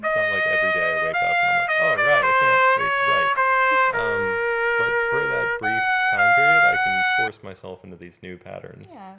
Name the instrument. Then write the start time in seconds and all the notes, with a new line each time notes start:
trumpet
0.02 D#5
1.13 F5
1.68 D#5
1.96 D5
2.22 C5
2.78 C#5
3.36 C5
3.93 A#4
5.62 F#5
6.18 F5
6.73 F#5